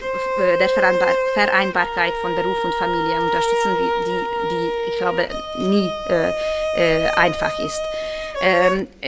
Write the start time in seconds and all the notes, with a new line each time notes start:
0.00 C5
1.73 A#4
5.30 D#5
8.35 C#5